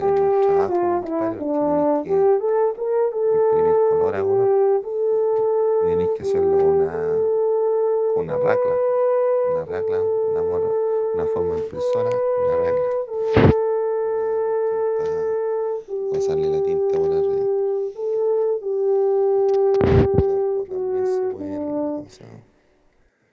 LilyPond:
\new Staff \with { instrumentName = "horn" } { \time 4/4 \tempo 4 = 87 g'4 f'8 e'8 d'4 g'8 a'8 | ais'8 a'4. g'4 a'4~ | a'4 g'4 a'2 | b'2 a'2~ |
a'4 b'2 a'4~ | a'2. g'4~ | g'2 a'4 g'4~ | g'2 fis'4 d'4 | }